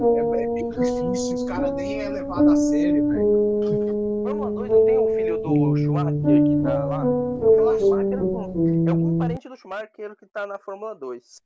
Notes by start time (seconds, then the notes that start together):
0.00 A#3
0.77 B3
1.57 C#4
2.36 D4
3.13 G#3
4.68 A3
5.45 D3
6.23 D4
6.63 C#4
7.01 B3
7.41 A3
7.79 G3
8.19 F#3
8.54 E3